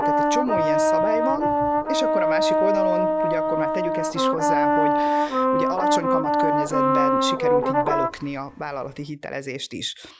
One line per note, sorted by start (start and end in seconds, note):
0.00 0.46 D4
0.48 1.39 D#4
1.39 1.85 D4
1.85 4.14 D#4
4.14 4.37 C4
4.37 5.29 D4
5.29 5.75 C4
5.80 6.01 D4
6.01 6.23 C4
6.23 6.69 D4
6.70 7.38 C4
7.38 7.62 B3
7.63 7.73 C4
7.73 7.84 D4
7.88 8.11 E4